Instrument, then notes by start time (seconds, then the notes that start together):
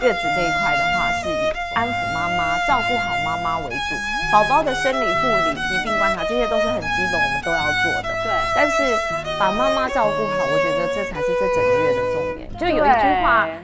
violin
0.00 F5
1.23 D#5
1.54 F5
3.70 G#5
4.66 F#5
4.92 E5
5.56 F#5
5.85 E5
6.17 D#5
6.81 G#5
7.42 F#5
8.03 E5
9.24 D#5
9.88 C#5
11.14 B4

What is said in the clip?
月子这一块的话，是以安抚妈妈、照顾好妈妈为主。宝宝的生理护理、疾病观察，这些都是很基本，我们都要做的。对但是把妈妈照顾好，我觉得这才是这整个月的重点。就有一句话，